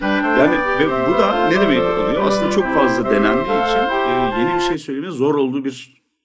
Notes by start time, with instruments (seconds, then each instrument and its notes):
0.00 bassoon G3, clarinet D4, oboe B4, flute G5
0.21 bassoon A3, oboe C5
0.44 bassoon B3, oboe D5
0.63 clarinet G4
0.87 bassoon C4, oboe C5, flute E5
1.09 bassoon B3
1.30 bassoon A3, clarinet F4, flute F5
1.52 bassoon G3, clarinet G4, flute E5
1.71 bassoon F3, clarinet A4, flute D5
2.15 bassoon G3, clarinet G4, oboe B4
2.38 clarinet F4
2.58 bassoon C3, clarinet E4, oboe G4, flute C5
3.02 bassoon C4, clarinet G4, oboe C5, flute E5
3.45 bassoon A3, clarinet A4, flute F5
3.86 bassoon E4, clarinet G4, flute G5
4.30 bassoon F4, clarinet F4, flute A5